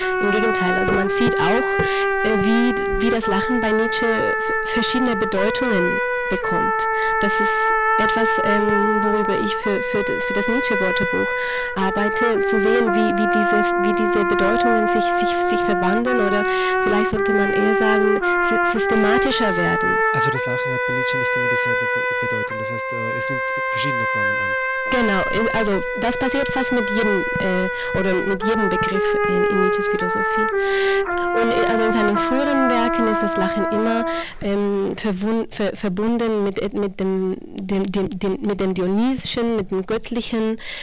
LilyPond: \new Staff \with { instrumentName = "trumpet" } { \time 4/4 \tempo 4 = 56 fis'4 g'2 a'4~ | a'4 b'4 a'2~ | a'4 b'2 a'8 g'8 | f'2. fis'4 |
g'4 f'8 g'8 a'4 b'4~ | b'4 c''2. | b'2~ b'8 a'8 gis'4 | a'8 g'8 f'4 e'2 | }